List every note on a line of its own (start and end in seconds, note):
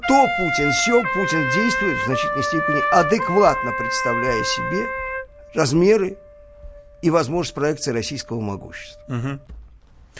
0.02 1.03 F5
1.03 2.09 C5
2.11 3.16 D5
3.18 5.26 C5
5.26 9.47 D5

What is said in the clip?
то Путин, все, Путин действует в значительной степени адекватно представляя себе размеры и возможность проекции российского могущества. Угу.